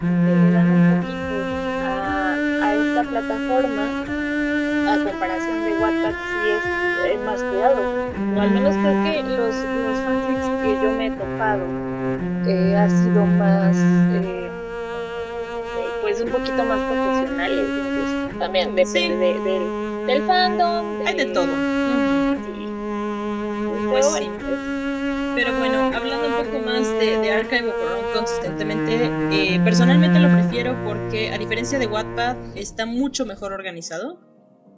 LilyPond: \new Staff \with { instrumentName = "cello" } { \time 4/4 \tempo 4 = 59 f4 c'4 d'4 cis'4 | d'4 e'4 f'4 b4 | g4 c'2 c4 | f2 ais2 |
c'4 cis'4 gis2~ | gis4 cis'4 gis2 | cis'4 c'8 ais8 a4 ais4 | dis4 f4 ais,2 | }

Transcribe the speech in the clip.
que le dan un poquito a, a esta plataforma, a comparación de Wattpad, sí es eh, más cuidado. Pero al menos creo que los, los fanfics que yo me he topado eh, ha sido más, eh, pues un poquito más profesionales incluso. También depende del, del fandom. Hay de todo. Sí. Pues sí. Pero bueno, hablando un poco más de, de Archive of Our Own consistentemente, eh, personalmente lo prefiero porque a diferencia de Wattpad está mucho mejor organizado.